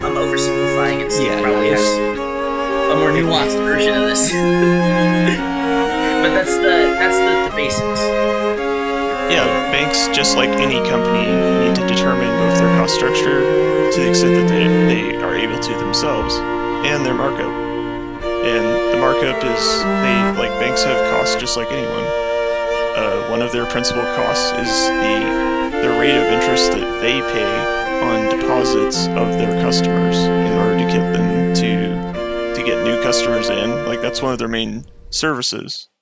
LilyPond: <<
  \new Staff \with { instrumentName = "violin" } { \time 4/4 \tempo 4 = 56 cis''4 c''4 cis''4 dis''4 | gis''4 fis''4 f''4 dis''4 | f''2 dis''4 cis''4 | c''4. ais'2~ ais'8~ |
ais'4 d''4 e''4 f''4 | d''2 g''2 | f''4 g''2 f''4~ | f''2 d''2 | }
  \new Staff \with { instrumentName = "violin" } { \time 4/4 gis'2~ gis'8 g'8 gis'4 | c''4 ais'4 gis'8 ais'8 c''4 | cis''4. c''8 ais'8 a'8 ais'4~ | ais'4 a'4 f'2~ |
f'4 ais'2 c''4 | ais'2 d''4 c''8 ais'8 | a'4 d''4 c''8 g'8 a'4~ | a'2 f'2 | }
  \new Staff \with { instrumentName = "viola" } { \time 4/4 f'4 dis'4 cis'4 c'4 | f'8 dis'8 cis'8 dis'8 f'8 fis'8 gis'4~ | gis'4 cis'4 ais8 c'8 cis'4 | fis'4 f'8 dis'8 d'2~ |
d'4 f'4 g'4 f'4~ | f'2. e'4 | f'2 e'4 c'4~ | c'2 ais2 | }
  \new Staff \with { instrumentName = "cello" } { \time 4/4 cis4 gis4 ais4 gis4 | f4 ais8 c'8 cis'4 gis4 | cis'8 c'8 ais8 gis8 fis4. f8 | dis4 f4 ais,2~ |
ais,4 ais4 a8 g8 a4 | ais2 b4 c'4 | d'8 c'8 ais4 c'4 f4~ | f2 ais2 | }
>>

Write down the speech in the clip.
I'm oversimplifying and Steve yeah, probably yeah, has a more nuanced version of this. but that's the that's the the basics. Yeah, yeah, banks just like any company need to determine both their cost structure to the extent that they they are able to themselves and their markup and the markup is they like banks have costs just like anyone. Uh, one of their principal costs is the the rate of interest that they pay on deposits of their customers in order to get them to to get new customers in. Like that's one of their main services